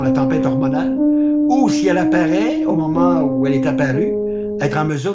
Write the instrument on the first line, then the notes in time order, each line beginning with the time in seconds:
tuba
0.00 C4
0.96 D4
1.94 D#4
2.94 C4
3.92 G#3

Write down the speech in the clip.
la tempête hormonale, ou si elle apparaît au moment où elle est apparue, être en mesure